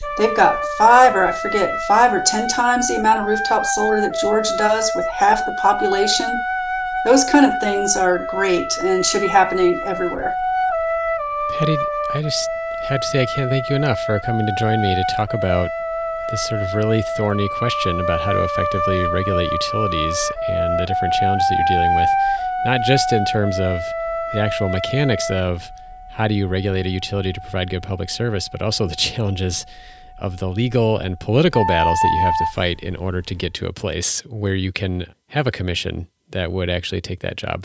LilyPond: \new Staff \with { instrumentName = "flute" } { \time 4/4 \tempo 4 = 59 d''4 e''4 fis''4 g''4 | e''4 fis''2. | e''2 fis''8 e''8 d''4 | e''2 fis''4 e''4~ |
e''4 d''2. | e''8 fis''8 g''4 fis''4 e''4~ | e''4 fis''2.~ | fis''2. a''4 | }